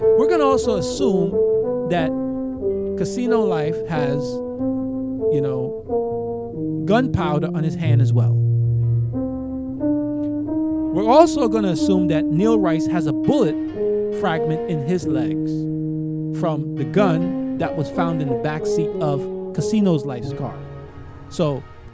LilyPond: \new Staff \with { instrumentName = "tuba" } { \time 4/4 \tempo 4 = 92 a4 b8 g8 a8 b8 c'4 | g4 a4 b4 c'4 | a4 ais4 dis4 f4 | ais,2 c'4 d'4 |
dis'2 d'4 dis'4~ | dis'4 gis4 ais4 dis4~ | dis2 c'4 cis'8 c'8 | ais8 gis8 fis4 gis4 cis4 | }